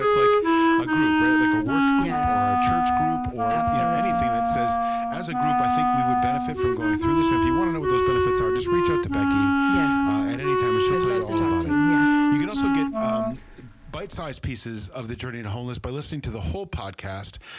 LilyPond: \new Staff \with { instrumentName = "clarinet" } { \time 4/4 \tempo 4 = 144 gis'4 e'4 dis'2 | cis'4 b2. | ais1~ | ais8. b2. fis'16~ |
fis'16 dis'8 e'2 fis'4~ fis'16~ | fis'8. f'4 cis'2~ cis'16~ | cis'4 fis'2 e'4 | d'2 cis'4 a4 | }